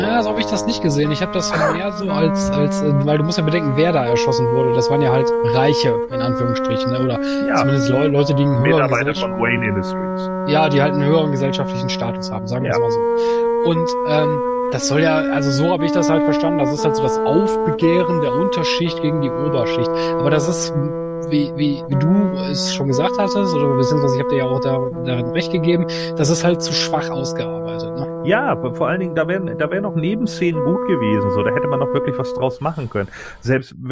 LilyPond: \new Staff \with { instrumentName = "bassoon" } { \time 4/4 \tempo 4 = 59 gis,4 gis4 g4 gis4 | ais2 c'4 cis'4 | cis4 fis2.~ | fis8 ais4 b4 cis'4 d'8~ |
d'8 a4 b4 e4.~ | e4. fis4 b4.~ | b8 e2.~ e8~ | e2 b2 | }